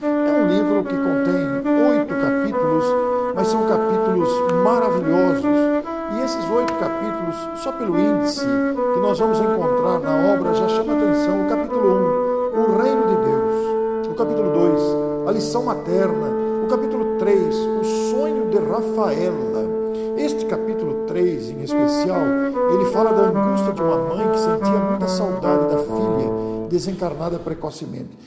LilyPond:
\new Staff \with { instrumentName = "bassoon" } { \time 4/4 \tempo 4 = 72 d'4 cis'4 d'8 cis'8 b4 | a4 b4 cis'8 d'8 e'4~ | e'4. d'8 cis'8 b8 a8 b8 | cis'8 a8 d'4 b4 a4~ |
a4 d2 a4~ | a1~ | a2 d'8 cis'8 b8 a8 | g8 e8 a8 g8 fis8 d8 a,4 | }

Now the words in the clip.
É um livro que contém oito capítulos, mas são capítulos maravilhosos. E esses oito capítulos, só pelo índice que nós vamos encontrar na obra, já chama atenção. O capítulo 1, um, o reino de Deus. O capítulo 2, a lição materna. O capítulo 3, o sonho de Rafaela. Este capítulo 3, em especial, ele fala da angústia de uma mãe que sentia muita saudade da filha desencarnada precocemente.